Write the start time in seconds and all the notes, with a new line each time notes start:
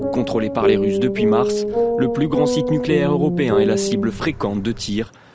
0.00 C#4
0.60 G3
1.15 G#3
1.72 A#3
2.33 B3
2.88 F3
3.50 G3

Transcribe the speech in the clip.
Contrôlé par les Russes depuis mars, le plus grand site nucléaire européen est la cible fréquente de tirs.